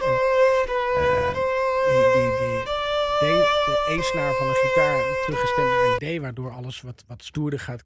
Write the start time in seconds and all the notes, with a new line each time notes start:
0.00 C5
0.67 B4
1.34 C5
2.65 D5
3.97 C5
5.32 B4